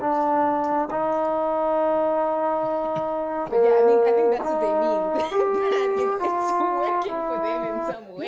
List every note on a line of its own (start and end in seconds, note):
0.00 0.88 D4
0.90 3.49 D#4
3.49 4.37 A#3
4.43 5.31 D#4
5.31 6.19 G4
6.19 7.07 F4
7.07 7.95 E4